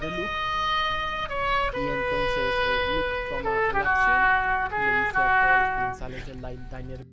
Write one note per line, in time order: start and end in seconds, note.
0.00 1.29 D#5
1.29 1.72 C#5
1.72 3.43 B4
3.43 3.73 A4
3.73 3.83 G4
3.83 4.69 F#4
4.71 5.13 G#4
5.13 5.99 F#4